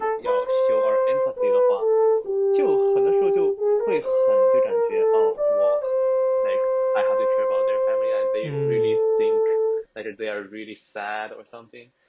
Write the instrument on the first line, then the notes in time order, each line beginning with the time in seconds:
horn
0.00 A4
0.24 B4
0.45 C5
1.36 B4
1.78 A4
2.24 G4
3.57 G#4
3.79 A#4
4.04 C5
4.69 A#4
4.90 A4
5.37 D5
5.81 C5
8.51 A4